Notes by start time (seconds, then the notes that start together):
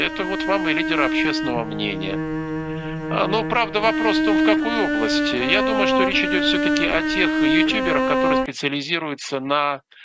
0.00 D#4
1.54 D#3
3.83 D#4
4.59 D4
5.39 C4
6.12 D4
6.92 D#4
7.69 C4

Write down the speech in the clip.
Это вот вам и лидеры общественного мнения. А, ну, правда, вопрос в том, в какой области. Я думаю, что речь идет все-таки о тех ютуберах, которые специализируются на